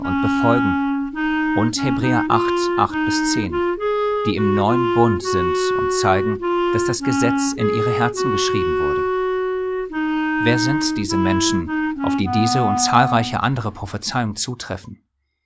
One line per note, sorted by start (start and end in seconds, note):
0.00 1.12 C#4
1.12 1.70 D#4
1.74 1.99 C#4
1.99 2.28 D#4
2.28 2.86 F4
2.89 3.47 D#4
3.49 3.77 F4
3.77 4.34 G#4
4.34 4.63 F#4
4.65 5.21 F4
5.21 6.37 F#4
6.39 6.97 F4
6.97 7.55 C#4
7.55 8.13 G#4
8.13 9.88 F#4
9.89 11.05 D#4
11.06 11.64 E4
11.64 11.93 D#4
11.94 12.22 C#4
12.22 13.38 B3